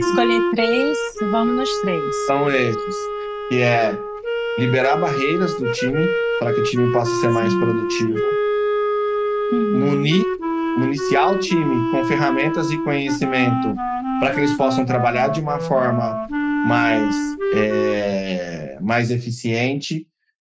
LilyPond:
\new Staff \with { instrumentName = "clarinet" } { \time 4/4 \tempo 4 = 107 f'4 ais'4 gis'2~ | gis'2.~ gis'8 ais'8~ | ais'8 gis'4. ais'16 b'16 ais'4 gis'8 | fis'8 f'2 gis'4.~ |
gis'2 fis'8 e'4 fis'8~ | fis'8 e'2~ e'8. d'16 c'8~ | c'8 b8 c'8 d'8 c'8 b8 a8 e8 | a4 d'2 g'8 fis'8 | }